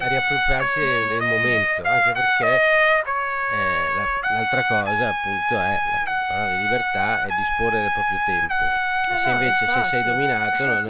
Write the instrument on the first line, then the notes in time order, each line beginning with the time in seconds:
trumpet
0.00 F#5
0.59 C#5
1.20 D#5
1.84 F5
2.15 F#5
2.42 D#5
3.06 C#5
4.22 F#5
4.85 G#5
6.06 F#5
7.28 G#5
8.49 F#5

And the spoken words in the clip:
a riappropriarsi del, del momento, anche perché eh, la- un'altra cosa appunto è, la, parlando di libertà, è disporre del proprio tempo. No, e se no, invece se sei infatti. dominato Eh, non se